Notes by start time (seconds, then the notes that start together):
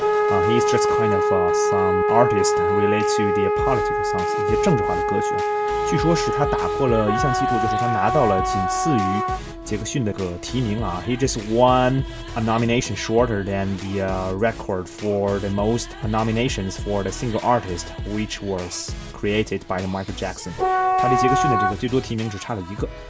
0.00 G#4
7.06 F#4
9.39 E4
20.59 F#4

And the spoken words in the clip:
啊。He is just kind of、uh, some artist related to the political songs，一些政治化的歌曲啊。据说是他打破了一项记录，就是他拿到了仅次于杰克逊的个提名啊。He just won a nomination shorter than the、uh, record for the most nominations for the single artist, which was created by Michael Jackson。他离杰克逊的这个最多提名只差了一个。